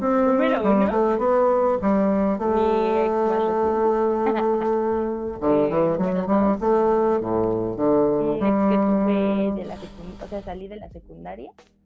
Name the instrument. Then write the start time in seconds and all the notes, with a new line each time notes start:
bassoon
0.00 C4
0.63 G3
0.89 A3
1.18 B3
1.81 G3
2.38 A3
5.39 D3
5.69 E3
5.97 F#3
6.26 G3
6.60 A3
7.20 A2
7.76 D3
8.39 G3